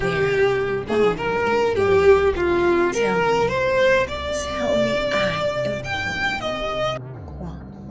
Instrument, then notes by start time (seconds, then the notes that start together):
violin
0.00 G4
0.87 G#4
1.17 A#4
1.75 G4
2.36 F4
2.93 A#4
3.48 C5
4.08 D5
5.84 G5
6.40 D#5